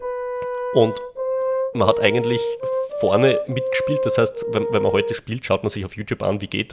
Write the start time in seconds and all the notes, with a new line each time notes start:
0.00 B4
1.15 C5
1.73 A#4
2.59 C5
2.90 D5
3.47 C5
4.33 A#4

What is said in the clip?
Und man hat eigentlich vorne mitgespielt. Das heißt, wenn, wenn man heute spielt, schaut man sich auf YouTube an, wie geht